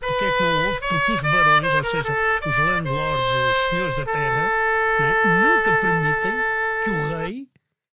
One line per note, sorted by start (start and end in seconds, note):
0.02 0.81 B4
0.81 1.22 C#5
1.23 1.62 D5
1.62 1.82 C5
1.82 2.03 A#4
2.04 2.41 A4
2.41 2.81 D5
2.85 4.06 C5
4.06 7.30 A4